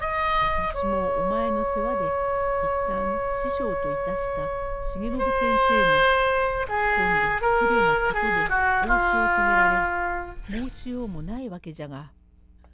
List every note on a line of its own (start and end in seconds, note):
0.00 0.74 D#5
0.74 5.18 C#5
5.18 6.66 C5
6.68 7.41 G#4
7.41 8.13 A#4
8.13 8.49 G#4
8.49 8.86 F#4
8.87 10.36 F4